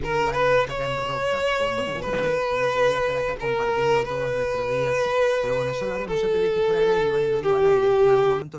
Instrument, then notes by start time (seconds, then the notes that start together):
violin
0.03 A#4
0.32 B4
0.68 C#5
2.01 B4
3.40 A#4
4.04 B4
6.08 A4
7.42 G4